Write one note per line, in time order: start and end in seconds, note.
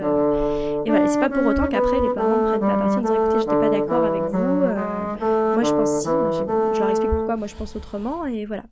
0.00 0.86 D3
0.86 1.29 D4
1.29 1.71 C#4
1.71 2.14 B3
2.17 2.59 A3
2.59 3.02 G3
3.02 3.45 A3
3.45 3.87 D3
3.87 4.30 E3
4.32 4.74 F#3
4.74 5.17 G#3
5.19 5.60 A3
5.60 6.03 D3
6.03 6.46 E3
6.46 7.33 A3